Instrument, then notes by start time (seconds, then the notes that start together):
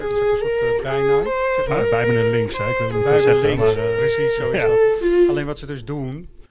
viola
0.00 G#4
0.41 A#4
0.87 G#4
1.25 C5
1.66 A#4
2.53 C5
2.91 G#4
3.57 A4
3.76 A#4
4.59 A4
5.01 F4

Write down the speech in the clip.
Het is ook een soort eh, bijnaam. Zeg maar. Ah, wij hebben een links, hè. ik wil niet Wij van zeggen. links, maar, precies zo is ja. dat. Alleen wat ze dus doen,